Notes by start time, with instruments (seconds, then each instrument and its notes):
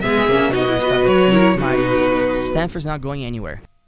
0.00 cello G#3, viola B3, violin G#4 E5
0.27 cello A#3, viola C#4
0.50 cello B3, viola D#4, violin F#4 D#5
0.67 viola E4
0.81 viola F#4, violin B4
1.06 cello F#3, violin C#5
1.31 viola E4, violin A#4
1.57 cello B2, viola D#4, violin F#4 B4